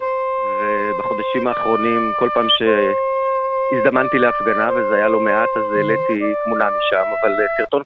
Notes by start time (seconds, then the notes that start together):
0.00 C5
1.46 D5
2.65 C5
3.92 D5
4.66 C5
6.19 D5
6.92 E5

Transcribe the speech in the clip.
ובחודשים האחרונים, כל פעם שהזדמנתי להפגנה, וזה היה לא מעט, אז העליתי mm-hmm. תמונה משם, אבל אה, סרטון